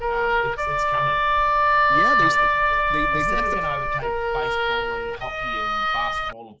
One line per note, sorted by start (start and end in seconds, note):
0.00 0.57 A#4
0.57 4.02 D5
4.02 5.17 A#4
5.20 6.33 D#5